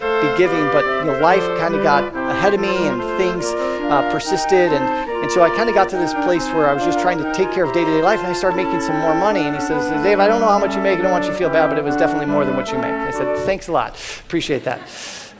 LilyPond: <<
  \new Staff \with { instrumentName = "flute" } { \time 4/4 \tempo 4 = 142 f''2 e''4 d''4~ | d''4 c''2. | d''4 f''4 g''4 a''4 | ais''2 g''4 gis''4 |
f''4 g''8 gis''8 ais''4 a''4~ | a''4 g''4 fis''2 | e''2 d''4 e''4 | fis''4 e''2 d''4 | }
  \new Staff \with { instrumentName = "oboe" } { \time 4/4 c''4 d''4. c''4. | b'4 g'4 a'8 ais'8 c''4 | ais'2. c''4 | d''2 ais'4 c''4~ |
c''8 ais'4. c''2 | a'2. b'4~ | b'4 a'2 g'4 | fis'4 b'4 a'2 | }
  \new Staff \with { instrumentName = "clarinet" } { \time 4/4 a'4 g'4. a'16 ais'16 a'4 | g'8 f'8 e'4 f'2~ | f'2 dis'2 | f'2 dis'2 |
f'4 dis'8 f'8 g'4 f'4 | e'2 d'2~ | d'4 cis'4 d'4 cis'4 | d'2 cis'4 fis'4 | }
  \new Staff \with { instrumentName = "bassoon" } { \time 4/4 a4 b4 c'4 f4 | g4 c4 f8 g8 a4 | ais8 c'8 d'4 dis'4 c'4 | ais2 dis'8 d'8 c'4 |
d'4 dis'4 e'4 f'4 | cis'2 d'8 cis'8 b8 a8 | g2 fis4 e4 | d4 g4 a4 d4 | }
>>